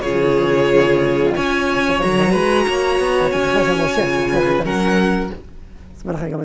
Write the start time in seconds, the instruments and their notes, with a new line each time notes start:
0.00 cello C#3, viola F4, violin G#4 C#5
1.35 cello C#4, violin C#5 G#5
2.00 cello F#3, viola F#4, violin A#5
2.31 cello G#3, violin B4
2.67 cello A#3, violin C#5
2.99 cello B3
3.31 cello C#4, violin G#5
3.96 cello C#3, viola F4
4.32 violin B4
4.63 cello F#3, viola C#4, violin A#4 F#5